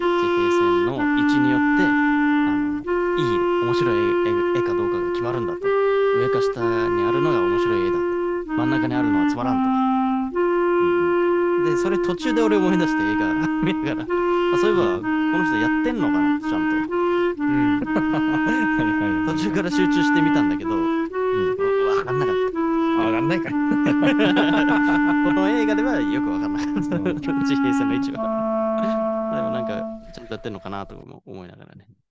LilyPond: \new Staff \with { instrumentName = "clarinet" } { \time 4/4 \tempo 4 = 64 f'4 d'2 f'4~ | f'2 g'4 f'4~ | f'4 dis'8 d'8 c'4 f'4~ | f'4 dis'2 f'4 |
dis'4 d'8 dis'8 f'8 d'8 dis'4~ | dis'4 d'4 e'8 fis'8 g'8 fis'8 | e'4 d'2.~ | d'4 cis'4 a2 | }